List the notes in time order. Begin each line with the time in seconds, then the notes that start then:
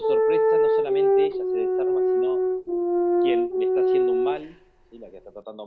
0.00 A4
0.86 G4
1.30 F#4
2.67 F4
3.50 F#4